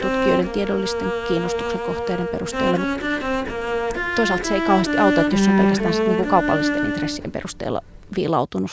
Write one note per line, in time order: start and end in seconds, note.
0.00 0.43 C4
0.43 2.52 A#3
2.52 2.75 C4
2.76 2.99 C#4
3.01 3.21 D4
3.21 3.44 C4
3.48 3.95 A#3
3.95 4.41 F4
4.43 4.85 E4
4.85 5.31 D4
5.31 5.77 G3
5.78 6.23 A3
6.23 7.16 D4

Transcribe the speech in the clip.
tutkijoiden tiedollisten kiinnostuksen kohteiden perusteella, mutta toisaalta se ei kauheasti auta, että jos on pelkästään sit niinku kaupallisten intressien perusteella viilautunut